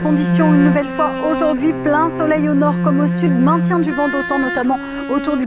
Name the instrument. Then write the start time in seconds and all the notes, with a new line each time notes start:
cello
0.00 F3
0.79 C4
1.58 C3
2.34 F3
3.88 F4
4.65 C#4